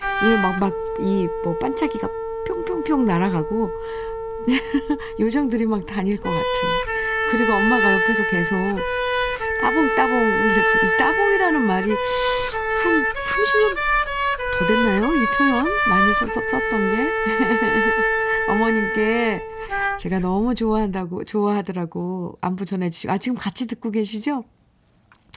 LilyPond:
\new Staff \with { instrumentName = "oboe" } { \time 4/4 \tempo 4 = 96 g'4 a'2.~ | a'1~ | a'2 b'4 a'4~ | a'2 b'4 a'4~ |
a'2. b'4 | a'4 cis''4 d''8 cis''8 b'4 | cis''4 d''4 a'2~ | a'2.~ a'8 g'8 | }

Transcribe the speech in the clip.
요에 막, 막, 이, 뭐, 반짝이가 뿅뿅뿅 날아가고, 요정들이 막 다닐 것 같은. 그리고 엄마가 옆에서 계속 따봉따봉 이렇게 이 따봉이라는 말이 한 30년 더 됐나요? 이 표현 많이 썼, 썼던 게 어머님께 제가 너무 좋아한다고 좋아하더라고 안부 전해주시고 아 지금 같이 듣고 계시죠?